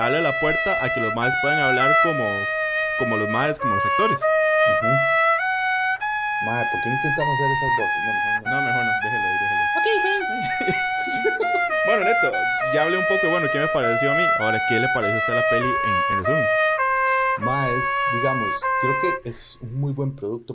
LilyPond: \new Staff \with { instrumentName = "trumpet" } { \time 4/4 \tempo 4 = 100 e''2 fis''4 e''8 dis''8~ | dis''2 cis''4 dis''4 | e''4 fis''4 gis''2 | ais''4 gis''4 fis''4 gis''4~ |
gis''4 fis''2 f''8 dis''8 | f''8 fis''8 dis''2 e''4 | fis''4 e''8 dis''8 cis''4 dis''4 | c''4 cis''2 c''4 | }